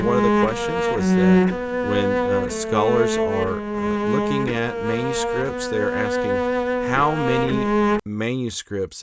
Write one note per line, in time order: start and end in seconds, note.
0.00 0.49 G#3
0.49 0.98 A#3
0.98 1.48 F#3
1.50 2.49 B3
2.49 3.47 A3
3.47 4.47 G#3
4.50 5.46 A#3
5.46 6.96 B3
6.98 7.48 A#3
7.50 8.00 G#3